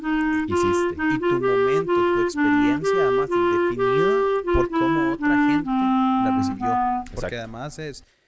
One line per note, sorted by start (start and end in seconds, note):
0.00 0.47 D#4
0.48 0.94 F4
0.95 1.18 D#4
1.19 1.40 F4
1.40 1.84 G4
1.84 2.31 F4
2.32 2.79 D4
2.80 3.27 G4
3.27 3.74 F4
3.76 4.43 G4
4.43 4.67 F4
4.69 5.16 E4
5.18 5.62 D4
5.62 6.56 C4
6.57 7.04 B3